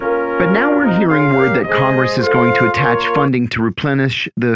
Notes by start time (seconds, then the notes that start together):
0.00 A#3 C#4 F4 A#4
0.83 C4 D#4
1.08 C#4 F4 G#4 F5
1.37 G4 A#4
1.62 G#3 C5 D#5
1.68 G#4
2.20 A3 F4 F5
2.75 A#3 A#4 C#5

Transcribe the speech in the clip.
But now we're hearing word that Congress is going to attach funding to replenish the